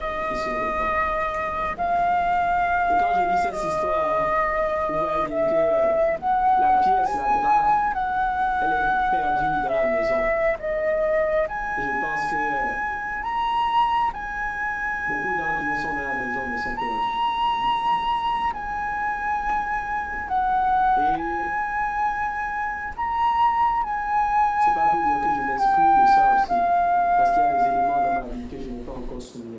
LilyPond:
\new Staff \with { instrumentName = "flute" } { \time 4/4 \tempo 4 = 68 dis''2 f''2 | dis''2 e''4 fis''4 | gis''4 fis''2 e''4 | dis''4 gis''2 ais''4 |
gis''2. ais''4~ | ais''4 gis''2 fis''4 | gis''2 ais''4 gis''4~ | gis''4 g''4 f''2 | }